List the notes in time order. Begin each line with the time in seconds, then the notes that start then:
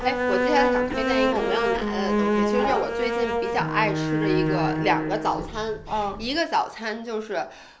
0.00 B3
0.93 C4
1.36 A#3
1.80 G#3
2.70 A#3
3.59 D#3